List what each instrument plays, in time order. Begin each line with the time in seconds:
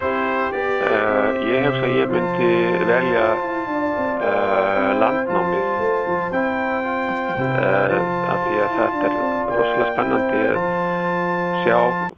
0.00 tuba C4, trombone E4, horn G4, trumpet C5
0.51 tuba B3, trombone G4, trumpet D5
1.05 tuba C4, horn C5, trumpet E5
1.57 tuba C3
2.08 tuba F3, trombone F4, trumpet A5
3.18 tuba F4
3.41 tuba E4
3.67 tuba D4, horn D5
3.97 tuba C4
4.19 tuba A#3, trumpet G5
4.72 tuba C4, trombone E4, horn C5
5.26 tuba F3, trombone F4, trumpet A5
5.52 tuba G3
5.79 tuba A3
6.06 tuba F3
6.30 tuba C4, trombone E4, trumpet G5
6.83 trombone F4
7.37 tuba C3, trombone E4
7.88 tuba F3, trombone F4, trumpet A5
8.43 tuba F4
8.69 tuba E4
8.92 tuba D4, horn D5
9.19 tuba C4
9.48 tuba A#3, trumpet G5
9.95 tuba C4, trombone E4
10.02 horn C5
10.54 tuba F3, trombone F4, trumpet A5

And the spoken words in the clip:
Uh, ég hef svo að ég myndi velja uh, landnámið af hverju? Uh, af því að þetta er rosalega spennandi að sjá